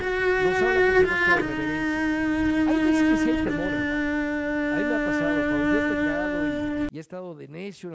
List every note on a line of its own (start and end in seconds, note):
0.00 1.03 F#4
1.04 1.38 F4
1.39 3.46 D#4
3.48 6.89 D4